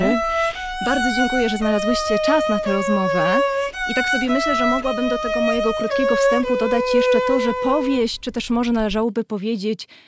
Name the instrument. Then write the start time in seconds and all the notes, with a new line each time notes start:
violin
0.00 E5
0.54 F#5
1.61 D#5
2.65 C#5
3.73 F#5
4.28 E5
4.84 D#5
5.90 C#5
6.42 B4